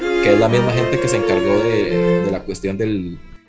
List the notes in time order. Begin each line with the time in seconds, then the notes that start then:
0.00 C#4 F4 G#4 F5
0.47 G3 A#3 A#4 D#5
0.69 A3 F4 C5
0.94 A#3 C#5
1.19 A4
1.39 A#2 A#4
1.88 F3 A4 C5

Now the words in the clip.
que es la misma gente que se encargó de, de la cuestión del,